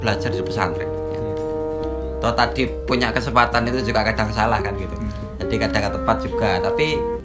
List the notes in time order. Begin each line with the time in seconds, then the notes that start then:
0.00 D#3
3.62 G#3
5.38 C#4
5.86 C4
6.29 A#3